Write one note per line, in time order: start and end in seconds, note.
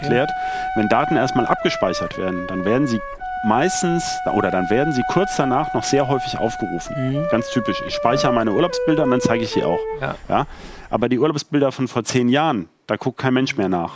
0.00 1.58 F#5
1.58 1.82 E5
1.82 2.09 D5
2.11 3.16 C#5
3.18 6.84 F#5
6.84 7.11 E5
7.13 7.37 D5
7.37 7.89 C#5
7.90 8.43 D5
8.43 8.69 C#5
8.69 9.48 B4
9.50 10.03 A4